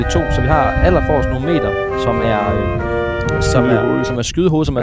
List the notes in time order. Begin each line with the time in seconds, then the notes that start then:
0.00 B3 D4 D#5 G5
0.48 C4
0.71 D4
0.97 C4
1.39 B3 G4 D5
1.88 C4 C5 D#5
2.11 A#3
2.33 A3 F4
2.78 A#3 A#4 D5
3.25 D#3 G4 D#5